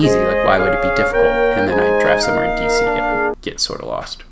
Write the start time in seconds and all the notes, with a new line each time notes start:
0.00 G#3 G#4 C5 D#5
0.57 C#4 C#5 F5
1.11 A#3 A#4 G5
1.67 G#3 D#4 C5 G#5
2.22 A#3 A#4 F5
2.84 D4
3.08 G#4